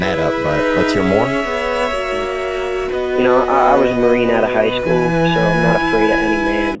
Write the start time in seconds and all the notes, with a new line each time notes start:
0.00 E4 G#4 B4 E5
0.48 D#4
0.95 C#4 C#5
1.44 B3
1.91 A#3 F#4
2.89 B3 B4 D#5
3.86 B2
4.84 E3 E4 G#5
5.79 E4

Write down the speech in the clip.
that up, but let's hear more. You know, I, I was a Marine out of high school, so I'm not afraid of any man,